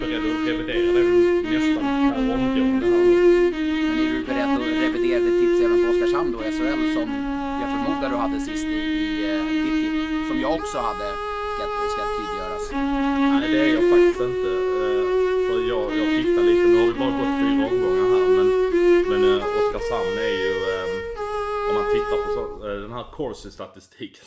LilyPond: \new Staff \with { instrumentName = "viola" } { \time 4/4 \tempo 4 = 85 dis'4 f'4 dis'8 cis'8 c'4 | f'4 dis'4 cis'8 dis'8 f'4~ | f'4 dis'4 cis'2 | dis'2. gis'4~ |
gis'2 cis'4 dis'8 f'8 | fis'2~ fis'8 dis'8 f'4 | cis'4 fis'4. f'8 fis'8 gis'8 | ais'2 gis'2 | }